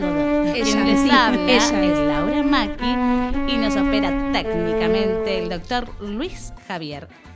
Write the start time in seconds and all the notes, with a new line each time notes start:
0.00 D4
0.59 C#4
1.11 D4
2.79 B3
3.33 C#4
4.43 A3